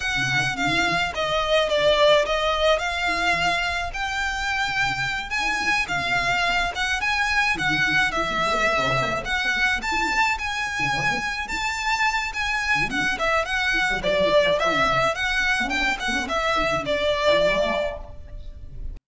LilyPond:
\new Staff \with { instrumentName = "violin" } { \time 4/4 \tempo 4 = 107 fis''4 f''4 dis''4 d''4 | dis''4 f''2 g''4~ | g''4. gis''4 f''4. | fis''8 gis''4 fis''4 e''4.~ |
e''8 fis''4 a''4 gis''4.~ | gis''8 a''4. gis''4 fis''8 e''8 | fis''4 d''4 e''4 fis''4 | g''8 fis''8 e''4 d''2 | }